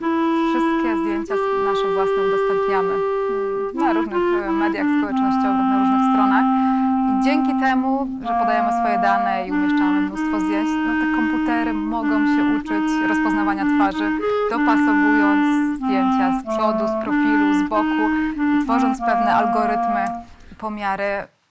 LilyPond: \new Staff \with { instrumentName = "clarinet" } { \time 4/4 \tempo 4 = 95 e'2 g'2~ | g'2 e'8 f'8 e'8 d'8 | c'1~ | c'4 ais2 d'4 |
dis'2. d'4 | dis'4. d'8 dis'8 gis'8 d'4~ | d'4 c'4 a4 d'4 | dis'4 d'8 c'8 ais2 | }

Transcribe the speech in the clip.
wszystkie zdjęcia nasze własne udostępniamy mm, na różnych e, mediach społecznościowych, na różnych stronach. I dzięki temu, że podajemy swoje dane i umieszczamy mnóstwo zdjęć, no te komputery mogą się uczyć rozpoznawania twarzy, dopasowując zdjęcia z przodu, z profilu, z boku i tworząc pewne algorytmy pomiary,